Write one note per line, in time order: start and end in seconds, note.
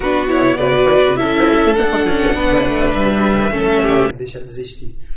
0.00 1.18 B3
0.00 0.27 D4
0.00 0.57 F#4
0.00 0.27 B4
0.27 0.57 E4
0.27 0.57 C#5
0.57 1.16 F#4
0.57 1.18 B4
0.57 1.16 D5
1.16 1.76 C#4
1.16 1.75 E4
1.16 2.35 A4
1.16 1.75 E5
1.75 3.51 D4
1.75 2.06 D4
1.75 2.92 F#5
2.06 2.34 C#4
2.34 2.64 B3
2.34 3.52 B4
2.65 2.94 A3
2.94 3.50 G3
2.94 4.11 E5
3.50 4.09 A3
3.50 4.10 C#4
3.50 3.82 A4
3.82 4.11 G4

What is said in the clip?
O design faz tudo. Mas sempre acontece, o design faz tudo, né? Nunca vai deixar de existir.